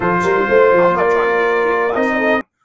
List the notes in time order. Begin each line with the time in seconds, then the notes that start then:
0.00 F3 F4 A4 C5
0.22 G3 A#4
0.49 A3 C5
0.72 F3
0.95 A#3 A#4 D5
1.94 C4 D#4 D#5
2.17 A4